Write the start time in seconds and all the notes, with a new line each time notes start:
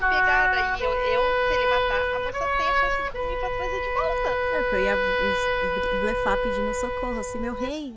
0.00 F#4
0.80 B4
2.33 C#5
3.14 B4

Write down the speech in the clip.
pegar. Daí eu, eu, se ele matar, a moça tem a chance de me trazer de volta. É que eu ia blefar pedindo socorro, assim, meu rei,